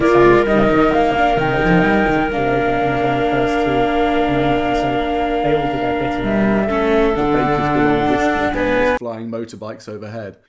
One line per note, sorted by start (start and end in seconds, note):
0.00 0.21 A#3
0.00 0.45 F4
0.00 6.66 A#4
0.00 0.45 D5
0.23 0.45 G#3
0.45 0.68 G3
0.45 1.16 D#4
0.45 0.92 D#5
0.70 0.93 D#3
0.93 1.36 A#3
0.93 1.39 F5
1.16 1.36 D4
1.36 1.59 D#3
1.36 2.29 D#4
1.36 2.31 G5
1.63 1.82 F3
1.82 2.05 G3
2.08 2.30 D#3
2.30 6.22 A#3
2.30 6.68 D4
2.30 6.23 F5
6.22 6.68 G3
6.22 7.15 E5
6.66 7.15 A3
6.66 7.14 C#4
6.66 8.50 A4
7.15 8.07 D3
7.15 8.97 D4
7.15 8.52 F#5
8.07 8.53 D4
8.52 8.97 B3
8.52 8.97 B4
8.52 8.97 G#5